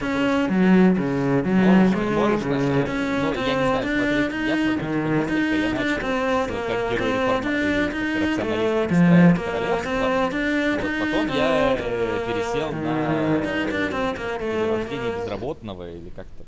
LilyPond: \new Staff \with { instrumentName = "cello" } { \time 4/4 \tempo 4 = 125 cis'4 fis4 cis4 fis4 | gis4 cis4 cis'4 c'4 | d'4 dis'4 dis4 dis'4 | d'8 c'4 ais4 c'4 d'8~ |
d'8 dis'4 a4 f4 ais8~ | ais8 c'4 d'4 dis'4 c'8~ | c'8 ais2 dis4. | dis'8 d'8 c'8 ais8 a4 ais4 | }